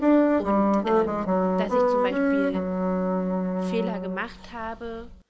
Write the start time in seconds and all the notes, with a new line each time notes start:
0.00 D4
0.44 G3
0.83 A3
1.05 G#3
1.25 F#3
1.68 B3
2.09 C#4
2.52 F#3